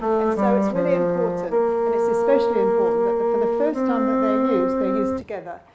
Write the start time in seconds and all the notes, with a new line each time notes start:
0.00 A3
0.35 G3
0.73 F3
1.50 A#3
3.73 C4